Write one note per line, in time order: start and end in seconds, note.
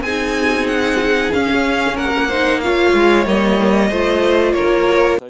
0.00 1.29 C4
0.00 1.95 G#4
0.00 0.66 G#5
0.06 1.33 D#4
0.67 1.31 F#5
1.32 2.29 C#4
1.32 1.97 C#4
1.32 1.97 F5
1.95 2.93 A#3
1.95 2.27 A#4
1.95 2.60 F#5
2.27 2.63 D#4
2.27 2.60 C5
2.60 3.26 F4
2.60 3.89 C#5
2.60 3.25 F5
2.93 3.25 G#3
3.25 3.90 G3
3.25 3.90 A#3
3.25 4.53 D#5
3.89 4.53 A3
3.89 5.19 F4
3.89 4.53 C5
4.53 5.18 A#3
4.53 5.19 A#4
4.53 5.17 C#5